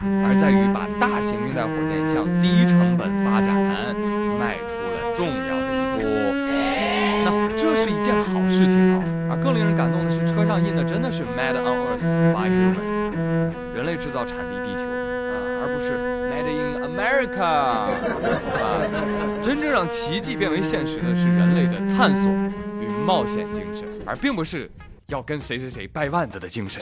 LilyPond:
\new Staff \with { instrumentName = "cello" } { \time 4/4 \tempo 4 = 80 g4 gis4 dis4 f4 | g4 gis4 ais4 c'4 | cis'4 gis4 a8 gis8 fis4 | e2. b4 |
e8 fis8 gis8 e8 b2~ | b1~ | b8 ais8 gis4 ais4 dis4 | f4 g4 gis2 | }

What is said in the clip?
而在于把大型运载火箭向低成本发展迈出了重要的一步。那这是一件好事情啊！而更令人感动的是，车上印的真的是 “Made on Earth by Humans”，人类制造产地地球啊，而不是 “Made in America”。啊，真正让奇迹变为现实的是人类的探索与冒险精神，而并不是要跟谁谁谁掰腕子的精神。